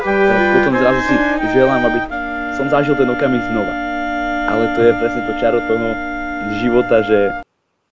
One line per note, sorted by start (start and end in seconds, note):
0.00 0.69 G3
0.00 0.37 G4
0.00 0.69 B4
0.00 0.71 G5
0.37 0.70 F4
0.69 1.03 C4
0.69 2.08 D#4
0.69 1.41 C5
0.69 1.38 G#5
1.06 1.40 D4
1.38 2.09 D#4
1.38 7.43 A#4
1.38 2.07 G5
2.09 7.43 A#3
2.09 7.43 D4
2.09 7.43 F5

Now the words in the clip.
tak potom zrazu si želám, aby som zažil ten okamih znova. Ale to je presne to čaro toho života, že